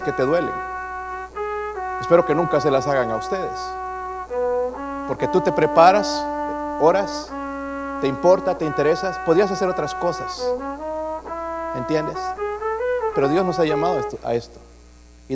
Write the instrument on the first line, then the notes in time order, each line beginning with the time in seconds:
trombone
0.00 F#4
1.35 G#4
1.75 F#4
4.28 B3
4.76 C#4
5.17 D4
7.28 C#4
8.60 F#4
10.37 B3
10.57 C#4
10.78 D#4
11.27 E4
12.14 F#4
12.37 G#4
12.60 A4
12.79 B4
13.00 A4
13.13 G#4
13.22 F#4
13.68 G#4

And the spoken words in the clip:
que te duelen. Espero que nunca se las hagan a ustedes. Porque tú te preparas, oras, te importa, te interesas, podrías hacer otras cosas. ¿Entiendes? Pero Dios nos ha llamado a esto, Y